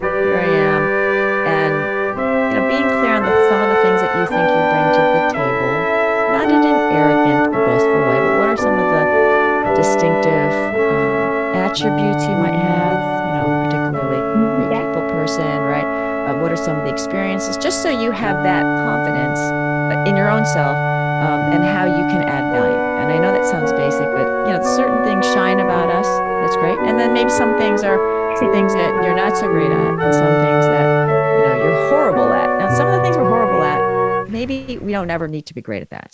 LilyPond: <<
  \new Staff \with { instrumentName = "trumpet" } { \time 4/4 \tempo 4 = 56 d''2 e''4 fis''4 | g''4 e''4 fis''4 e''4 | d''4 e''2 fis''4~ | fis''4 e''2.~ |
e''4 fis''2.~ | fis''2. d''4 | cis''4 b'4 cis''2 | fis''4 e''4 d''4 cis''4 | }
  \new Staff \with { instrumentName = "horn" } { \time 4/4 b'2 c''2 | b'4 a'2~ a'8 g'8 | fis'4 b'4 a'2~ | a'1~ |
a'1~ | a'4 b'4 cis''4. b'8~ | b'8 ais'8 fis'8 gis'8 a'2 | d''4 cis''4. b'4 ais'8 | }
  \new Staff \with { instrumentName = "trombone" } { \time 4/4 g'2. a'4 | d'4 e'4 d'4 cis'4 | d'2 cis'4 d'4~ | d'4 cis'2.~ |
cis'4 d'2.~ | d'2 cis'8 fis'4.~ | fis'4 d'4 e'4 fis'8 g'8 | a'4. g'8 fis'2 | }
  \new Staff \with { instrumentName = "tuba" } { \time 4/4 g2 c'4 a4 | b4 cis'4 d'4 a4 | b8 a8 g4 a4 d8 e8 | fis8 d8 a2.~ |
a4 d2. | d'4 b4 ais4 b4 | fis4 b4 a8 g8 fis8 e8 | d4 a4 b8 b,8 fis4 | }
>>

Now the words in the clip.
here I am. And, you know, being clear on the, some of the things that you think you bring to the table, not in an arrogant or boastful way, but what are some of the distinctive um, attributes you might have, you know, particularly mm-hmm, yeah. people person, right? Uh, what are some of the experiences? Just so you have that confidence uh, in your own self um, and how you can add value. And I know that sounds basic, but you know, certain things shine about us. That's great. And then maybe some things are some things that you're not so great at, and some things that you know you're horrible at. Now, some of the things we're horrible at maybe we don't ever need to be great at that.